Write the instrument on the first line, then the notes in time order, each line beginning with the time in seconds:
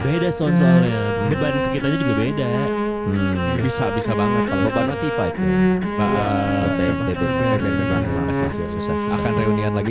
cello
0.00 A#3
0.46 F3
0.87 A#3
1.33 C4
1.81 C#4
2.25 G#3
3.16 C#4
3.36 C4
3.59 A#3
4.04 G#3
4.47 C#4
4.70 C4
4.89 A#3
5.37 F#3
5.83 G#3
6.25 C#4
7.15 C4
7.59 C#4
8.05 C#3
8.51 G#3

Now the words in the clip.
Beda sound soalnya. Beban ke kitanya juga beda. Hmm. Iya. bisa bisa banget kalau Beban itu. T5 dong. Ba- beben, beben, Mas, beben, beben. beben, Maaf, maaf. Susah, susah. Akan reunian lagi